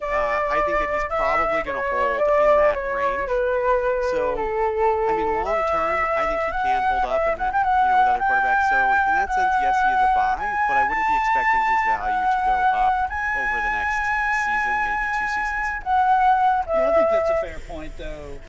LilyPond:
\new Staff \with { instrumentName = "flute" } { \time 4/4 \tempo 4 = 110 d''2 e''4 cis''4 | d''4 cis''4 b'2 | a'2 e''2 | fis''4 e''8 fis''16 g''16 fis''4 g''4~ |
g''4 fis''2 gis''4 | a''2 fis''2 | gis''1~ | gis''4 fis''4. e''4. | }